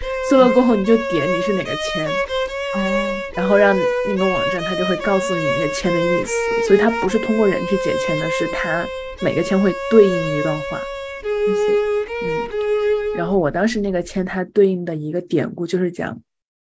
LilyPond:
\new Staff \with { instrumentName = "violin" } { \time 4/4 \tempo 4 = 144 c''2 cis''2 | dis''4 cis''8 c''8 cis''2 | b'2 cis''4 dis''4 | cis''2 c''4 ais'4 |
gis'8 ais'8 c''2.~ | c''2 cis''2~ | cis''2. gis'4~ | gis'4 ais'4 gis'2 | }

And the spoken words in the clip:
搜了过后你就点你是哪个签，哦，然后让那个网站它就会告诉你那个签的意思，所以它不是通过人去解签的，是它每个签会对应一段话。行，嗯，然后我当时那个签它对应的一个典故就是讲，